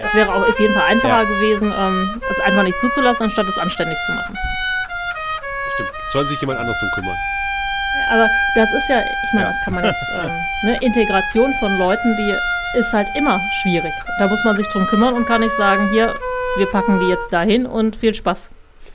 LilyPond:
\new Staff \with { instrumentName = "oboe" } { \time 4/4 \tempo 4 = 111 gis'8 ais'8 c''4 cis''4 dis''4 | c''4 cis''4 dis''4 f''4 | fis''4 f''8 dis''8 cis''4 dis''4 | f''4 g''2.~ |
g''2 f''4 g''4 | gis''4 g''4 f''2 | g''2 f''4 dis''4 | cis''2 b'4 ais'4 | }